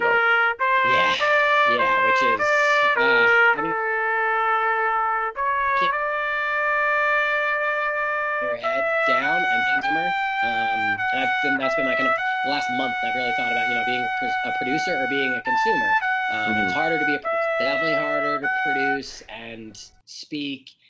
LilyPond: \new Staff \with { instrumentName = "trumpet" } { \time 4/4 \tempo 4 = 101 ais'4 c''4 d''4 c''4 | d''4 ais'4 a'2~ | a'4 cis''4 d''2~ | d''2~ d''8 e''4 fis''8~ |
fis''8 g''2 fis''4 e''8~ | e''8 fis''2.~ fis''8~ | fis''2 a''4 fis''4~ | fis''4 e''2 fis''4 | }